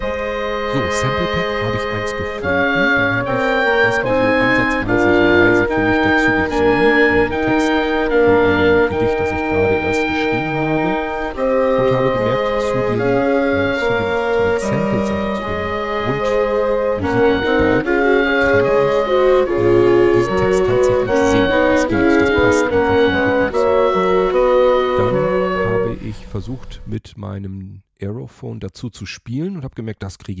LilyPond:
<<
  \new Staff \with { instrumentName = "oboe" } { \time 4/4 \tempo 4 = 74 dis''2. f''4 | g''4 gis''4 f''4 g''4 | gis''4 g''4 f''4 g''4~ | g''2 dis''2 |
f''2 dis''2~ | dis''4 fis''4 f''4 dis''4 | cis''2 fis''4 f''4 | fis''4 e''4 dis''4 cis''4 | }
  \new Staff \with { instrumentName = "horn" } { \time 4/4 c''2. cis''4~ | cis''4 c''4 ais'2~ | ais'1~ | ais'2 c''2 |
cis''1 | c''4 ais'4 gis'8 cis''4 c''8 | gis'4 ais'8 b'8 cis''4 gis'4 | ais'8 b'8 cis''8 ais'8 b'4. ais'8 | }
  \new Staff \with { instrumentName = "viola" } { \time 4/4 gis'1 | ais'4 dis'4 f'4 dis'4 | d'4 dis'4 d'4 dis'4~ | dis'2 g'4 gis'4~ |
gis'4 ais'2 gis'4~ | gis'4 cis'8 dis'8 f'16 fis'16 gis'4 fis'8 | f'4 fis'4 cis'8 dis'8 e'8 dis'8 | cis'4 fis'2. | }
  \new Staff \with { instrumentName = "bassoon" } { \time 4/4 gis2. cis'4 | c'8 ais8 c'4 d'4 dis'4 | ais4 dis'4 ais4 dis4~ | dis4 dis'4 c'4 gis4 |
cis'4 ais4 g4 gis4~ | gis4 ais8 c'8 cis'4 gis4 | cis4 fis8 gis8 ais8 b8 cis'8 b8 | ais8 gis8 ais8 fis8 b4 fis4 | }
>>